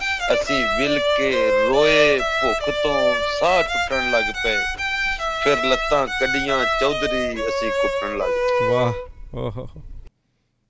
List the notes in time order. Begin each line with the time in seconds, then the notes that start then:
0.00 G5
0.19 F5
0.31 D5
0.46 E5
0.86 D5
1.31 C5
1.72 D5
2.18 E5
2.60 D5
3.48 E5
3.67 F5
3.91 G5
4.33 F#5
4.78 G5
5.18 E5
6.06 F#5
6.47 E5
6.89 D#5
7.36 C#5
8.20 B4